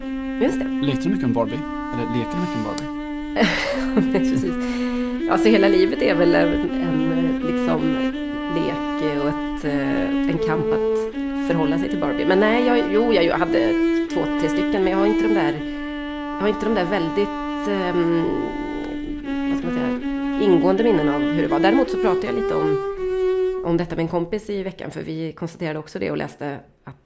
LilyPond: \new Staff \with { instrumentName = "viola" } { \time 4/4 \tempo 4 = 81 c'2 d'2~ | d'4 c'4 b4 e'4 | d'4 c'4 b8 c'8 d'4~ | d'4 cis'4 a4 cis'4 |
d'2 e'4 d'4 | e'4 d'2.~ | d'2 cis'8 b8 cis'4 | d'4 e'8 fis'8 g'4 fis'4 | }